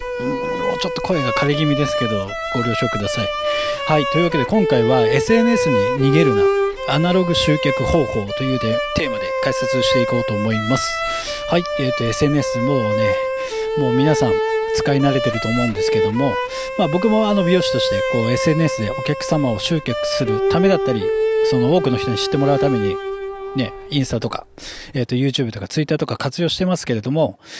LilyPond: \new Staff \with { instrumentName = "violin" } { \time 4/4 \tempo 4 = 80 b'4. cis''8 d''4 e''4 | d''4 cis''8. b'16 a'4 b'4 | g'4 c''2 d''4 | c''2 e''4 d''4~ |
d''8 c''4. a'2 | d''8 e''8 a'8 b'8 c''2~ | c''2~ c''8 d''8 g'4 | a'4 g'2. | }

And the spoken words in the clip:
うん、もうちょっと声が枯れ気味ですけど、ご了承ください。はい。というわけで今回は SNS に逃げるな。アナログ集客方法というでテーマで解説していこうと思います。はい。えっ、ー、と、SNS もうね、もう皆さん、使い慣れてると思うんですけども、まあ僕もあの美容師としてこう SNS でお客様を集客するためだったり、その多くの人に知ってもらうために、ね、インスタとか、えっ、ー、と YouTube とか Twitter とか活用してますけれども、